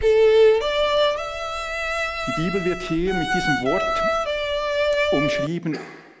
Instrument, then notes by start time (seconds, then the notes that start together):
violin
0.01 A4
0.60 D5
1.17 E5
3.06 F#5
3.65 E5
4.25 D5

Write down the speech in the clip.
Die Bibel wird hier mit diesem Wort umschrieben,